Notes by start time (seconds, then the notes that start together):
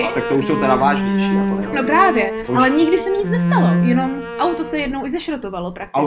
0.00 A#3
0.38 G#3
0.81 G3
1.65 A3
2.44 A#3
3.23 F3
4.03 A#3